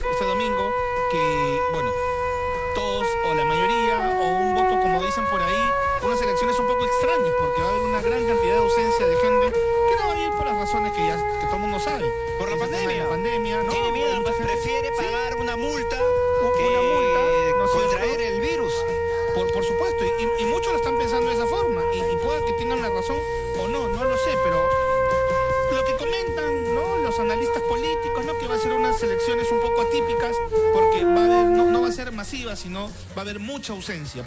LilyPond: \new Staff \with { instrumentName = "flute" } { \time 4/4 \tempo 4 = 60 b'2. ais'4 | fis'4 cis''4 b'2 | ais'4 b'8 ais'8 gis'2 | ais'1 |
b'2 ais'2~ | ais'1 | c''2 ais'2~ | ais'8 a'8 ais'4. a'8 f'4 | }